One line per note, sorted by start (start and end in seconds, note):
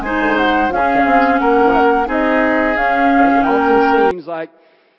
0.00 0.69 G#3
0.00 0.70 D#4
0.00 0.73 C5
0.00 0.36 G#5
0.36 0.71 F#5
0.70 2.05 C#4
0.70 1.05 C#4
0.70 1.40 G#4
0.70 1.38 F5
1.05 1.40 C4
1.38 2.07 A#3
1.38 2.07 A#4
1.38 2.07 F#5
2.05 2.75 C4
2.05 2.74 D#4
2.05 3.44 G#4
2.05 2.76 D#5
2.75 3.44 C#4
2.75 4.11 C#4
2.75 3.42 F5
3.42 4.11 A#3
3.42 4.11 A#4
3.42 4.11 G5